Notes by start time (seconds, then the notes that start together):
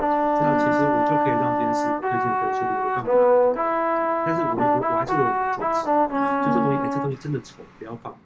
0.00 D4
2.02 F#4
3.05 B3
3.55 E4
4.58 D4
4.81 E4
5.08 F#4
5.60 E4
5.85 D4
6.09 C#4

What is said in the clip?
那其实我就可以让这件事推荐更顺利。我干嘛一定要怎么样？但是我我我还是有我们的坚持。就这东西，哎，这东西真的丑，不要放。